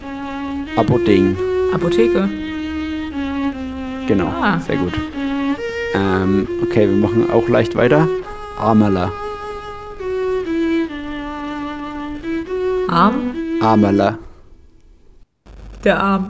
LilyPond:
\new Staff \with { instrumentName = "viola" } { \time 4/4 \tempo 4 = 135 cis'4. dis'8 f'4 fis'4 | f'4 dis'2 cis'4 | c'2~ c'8 cis'8 dis'8 cis'8~ | cis'8 ais'4 gis'8 fis'8 f'4.~ |
f'4. fis'4 gis'4.~ | gis'2~ gis'8 fis'4 e'8~ | e'8 d'2. e'8 | fis'4 b4 e'2 | }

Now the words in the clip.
Apotheken. Apotheke. Genau, ah. sehr gut. Ähm, okay, wir machen auch leicht weiter. Amala. Arm? Amala. Der Arm.